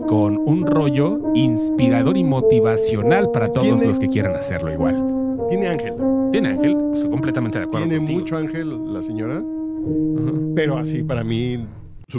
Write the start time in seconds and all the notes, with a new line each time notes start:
0.00 D#4
0.61 D4
1.23 D#4
1.77 C4
2.39 A3
3.01 A#3
3.58 C4
4.18 C#4
4.78 C4
5.38 A#3
5.98 C4
6.56 D4
7.15 D#4
9.85 D#3